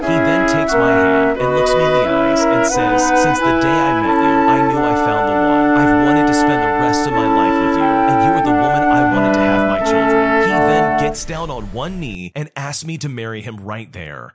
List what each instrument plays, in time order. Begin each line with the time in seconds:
0.00 bassoon C#4, clarinet E4, oboe G#4, flute E5
0.67 bassoon A#3, clarinet C#4, oboe F#4
1.35 bassoon B3, clarinet F#4, oboe B4, flute D#5
2.03 bassoon C#4, clarinet E4, flute E5
2.38 oboe A#4
2.69 bassoon B3, clarinet D#4, oboe B4, flute F#5
3.38 clarinet E4, bassoon E4, flute G#5
4.04 bassoon C#4, oboe A4, flute A5
4.71 bassoon D4, clarinet D4, flute F#5
7.07 bassoon C#4, clarinet E4, flute A5
7.79 flute G5
8.42 clarinet D4, bassoon D4, flute F#5
9.10 bassoon G3, oboe B4, flute E5
9.79 bassoon A3, clarinet C#4, oboe A4
10.46 bassoon D3, clarinet A3, flute F#5